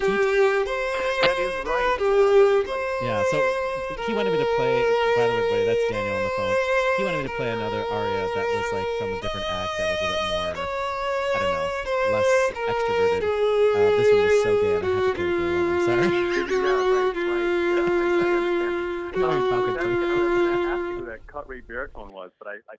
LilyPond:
\new Staff \with { instrumentName = "violin" } { \time 4/4 \tempo 4 = 91 g'4 c''4. b'8 g'4 | c''2 ais'2~ | ais'4 c''2 ais'4~ | ais'2 dis''2 |
cis''2 c''4 ais'4 | gis'2~ gis'8 fis'8 f'4~ | f'4 fis'4 f'2~ | f'4 fis'4 f'2 | }